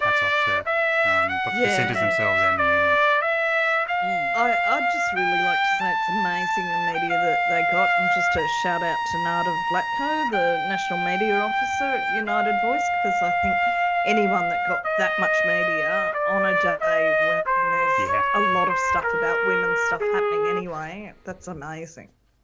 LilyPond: \new Staff \with { instrumentName = "trumpet" } { \time 4/4 \tempo 4 = 93 d''4 e''4 fis''4 e''4 | d''4 e''4 f''2 | g''4 a''4.~ a''16 g''16 f''4~ | f''4 ais''2. |
g''2. f''4~ | f''2. dis''4~ | dis''4 d''4 dis''4 c''4 | cis''4 c''8 ais'4. gis'4 | }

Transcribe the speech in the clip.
Hats off to um, but yeah. the centres themselves and the union. Mm. I, I'd just really like to say it's amazing the media that they got, and just a shout out to Nada Vlatko, the National Media Officer at United Voice, because I think anyone that got that much media on a day when there's yeah. a lot of stuff about women's stuff happening anyway, that's amazing.